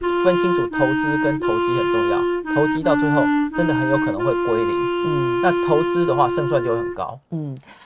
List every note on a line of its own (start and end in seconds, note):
0.01 0.70 F4
0.70 1.40 D#4
1.40 2.43 F4
2.43 2.78 D#4
2.81 3.50 D4
3.50 4.16 D#4
4.16 6.95 F4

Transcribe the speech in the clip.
分清楚投资跟投机很重要。投机到最后真的很有可能会归零，嗯，那投资的话胜算就会很高，嗯。